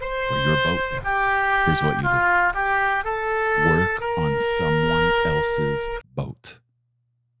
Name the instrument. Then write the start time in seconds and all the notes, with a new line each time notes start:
oboe
0.00 C5
1.04 G4
2.03 F4
2.54 G4
3.04 A4
4.00 A#4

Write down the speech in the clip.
for your boat yet, here's what you do work on someone else's boat.